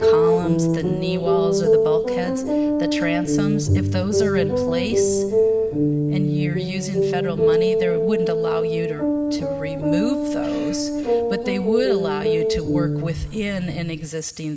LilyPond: \new Staff \with { instrumentName = "tuba" } { \time 4/4 \tempo 4 = 147 a4 e4 fis4 g4 | a4 b8 c'8 d'2 | d4 g,4 g4 b4 | g4 a4 d2 |
fis4 g4 a2~ | a2 d'4 cis'4 | d'2. ais4 | b8 a8 g4 a4 d4 | }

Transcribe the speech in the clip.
columns, the knee walls or the bulkheads, the transoms, if those are in place, and you're using federal money, they wouldn't allow you to, to remove those, but they would allow you to work within an existing